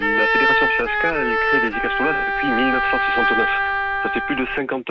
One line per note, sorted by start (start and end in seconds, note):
0.00 0.83 A4
0.84 1.13 G#4
1.13 1.70 A4
1.71 4.57 G4